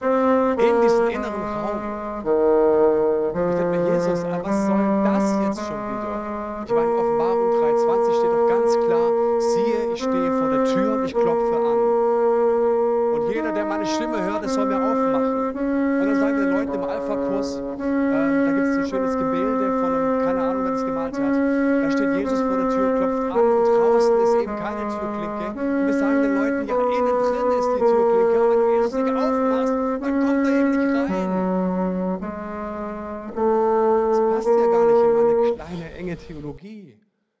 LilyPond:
\new Staff \with { instrumentName = "bassoon" } { \time 4/4 \tempo 4 = 54 c'8 ais8 gis4 dis4 f4 | g4 gis4 ais2~ | ais4 c'4 ais2 | dis'4 c'4 cis'4 cis4 |
cis'4 c'2 cis'4 | c'4 ais4 gis4 cis'4 | b4 ais4 c'4 cis'4 | fis4 gis4 a4 ais4 | }